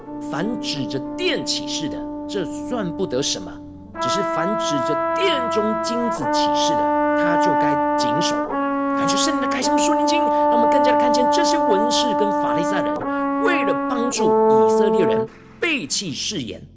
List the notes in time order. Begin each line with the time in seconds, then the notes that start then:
0.00 D4
3.94 E4
6.22 D4
8.51 C#4
9.61 D4
13.01 C#4
14.15 A3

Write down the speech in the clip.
凡指着殿起誓的，这算不得什么；只是凡指着殿中金子起誓的，他就该谨守。感谢圣灵的开启，我们属灵经，让我们更加的看见这些文士跟法利赛人，为了帮助以色列人背弃誓言，